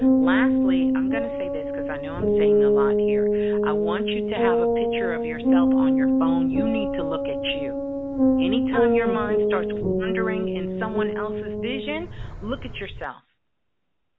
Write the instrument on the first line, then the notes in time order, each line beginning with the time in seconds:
tuba
0.00 C4
1.09 C#4
2.20 G#3
4.36 A#3
5.43 C4
6.54 C#4
8.18 C4
8.74 A#3
9.27 G#3
9.83 F#3
10.91 G#3